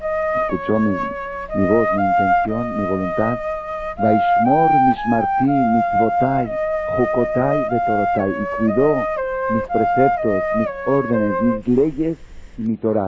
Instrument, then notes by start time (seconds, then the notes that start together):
flute
0.00 D#5
0.49 C#5
1.48 D#5
1.97 F5
2.47 D#5
3.96 F5
4.44 G5
4.95 G#5
5.20 G5
5.47 F5
6.45 D#5
7.69 F5
8.18 C#5
8.67 D#5
9.16 C5
9.68 F5
10.17 D#5
10.66 C#5
11.12 C5